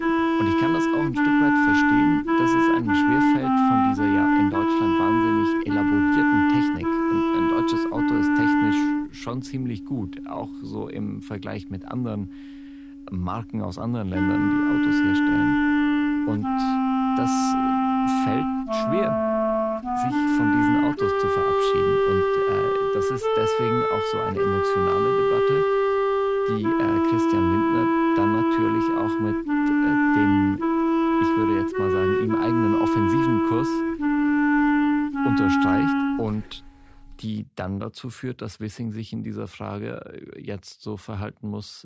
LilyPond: \new Staff \with { instrumentName = "clarinet" } { \time 4/4 \tempo 4 = 53 e'4 d'4 e'8 d'8 c'8 d'8 | e'4 d'4 e'4 d'4 | cis'1~ | cis'8 d'2 c'4.~ |
c'8 a4 b16 d'8. g'4.~ | g'8 a'4 g'2 e'8~ | e'2 d'4 e'4 | fis'8 e'4. d'4 cis'4 | }